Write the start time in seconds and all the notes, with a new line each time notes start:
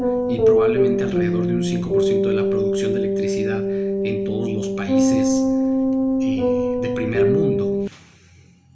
0.00 B3
0.38 A3
0.74 G3
1.11 F3
1.89 G3
4.87 C4
6.37 B3
7.13 G3